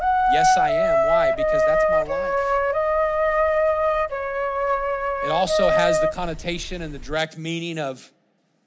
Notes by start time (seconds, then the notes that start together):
0.00 F#5
0.67 E5
1.35 D#5
2.07 C#5
2.72 D#5
4.09 C#5
5.45 D#5